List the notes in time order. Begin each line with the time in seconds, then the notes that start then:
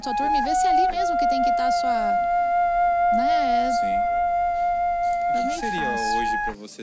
0.00 G#5
0.44 F#5
0.94 F5
5.57 G#5